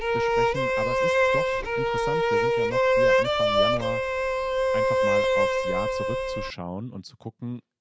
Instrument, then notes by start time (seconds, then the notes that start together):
violin
0.00 A#4
0.54 C5
1.64 A#4
2.71 C5
3.24 D5
3.80 C5